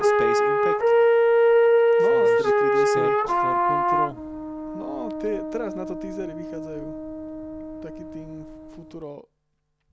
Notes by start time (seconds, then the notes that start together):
0.00 G#4
0.80 A#4
2.43 G#4
3.28 F4
4.09 D#4